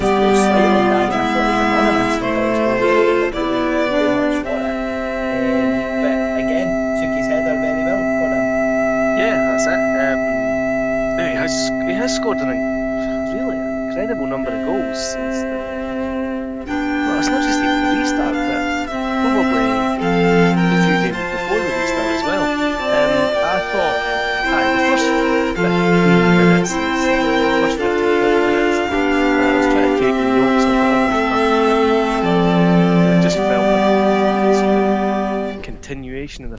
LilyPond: <<
  \new Staff \with { instrumentName = "violin" } { \time 4/4 \tempo 4 = 54 d''4 e''4 c''4 d''4 | e''1~ | e''1~ | e''2. g''4~ |
g''8 f''8 e''4 f''8 g''8 a''4~ | a''4 g''2 f''4 | g''4 f''2 e''4~ | e''4 d''2. | }
  \new Staff \with { instrumentName = "violin" } { \time 4/4 g'8 f'8 e'4. a'8 g'4~ | g'1~ | g'1~ | g'1~ |
g'2 a'8 ais'8 c''4 | d''2 c''8 ais'8 a'4 | c''8 ais'8 a'4 g'2 | a'2 g'2 | }
  \new Staff \with { instrumentName = "clarinet" } { \time 4/4 b2 a8 f'8 e'8 d'8 | c'1~ | c'1~ | c'2. d'4~ |
d'4 c'2 f'4~ | f'2 e'4 f'4 | e'4 f'4 d'4 c'4~ | c'2 b2 | }
  \new Staff \with { instrumentName = "cello" } { \time 4/4 g4 gis4 a4 b4 | c'2 c2~ | c1~ | c4 c'2 b4~ |
b4 c'4 f4 f'8 e'8 | d'8 c'8 ais4 c'4 f4 | c'4 d'4 b4 c'4 | a4 f4 g2 | }
>>